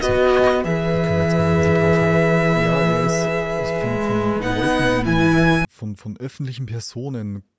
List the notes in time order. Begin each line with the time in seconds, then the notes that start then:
0.00 B3 F#4 B4 D#5
0.64 E3 G#4 E5
3.81 G#3
4.40 B3 D#4 F#5
5.04 E3 E4 G#5